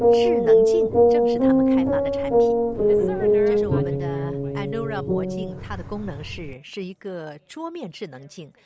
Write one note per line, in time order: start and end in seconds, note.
0.00 0.44 A#3
0.44 0.90 A3
0.94 1.39 A#3
1.39 1.85 C4
1.86 2.31 C#4
2.31 2.77 A#3
2.78 3.00 G#3
3.00 3.20 F#3
3.20 3.66 G#3
3.70 5.07 C#3
5.07 5.53 F#3